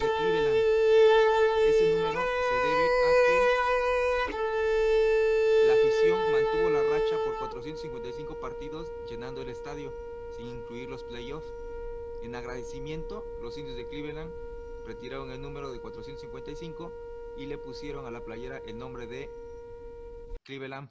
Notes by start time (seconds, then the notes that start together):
0.00 A4
2.14 B4
4.31 A4
7.50 A#4